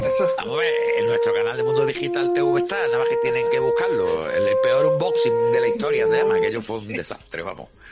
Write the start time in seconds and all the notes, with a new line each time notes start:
0.00 C5
0.41 A#4
1.54 A4
1.95 F4
2.69 A#4
4.24 C5
5.01 A#4
5.79 A4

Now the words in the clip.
Eso. Vamos a ver, en nuestro canal de Mundo Digital TV está, nada más que tienen que buscarlo. El peor unboxing de la historia se llama, aquello fue un desastre, vamos.